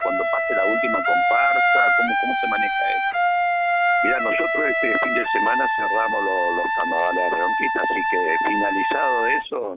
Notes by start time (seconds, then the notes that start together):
0.00 E5
1.04 F5
2.07 G5
3.13 F5
4.18 E5
5.23 A5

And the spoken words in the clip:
¿Cuando pase la última comparsa? ¿Cómo, cómo se maneja esto? Mira, nosotros este fin de semana cerramos los, carnavales de Ronquita, así que finalizado eso,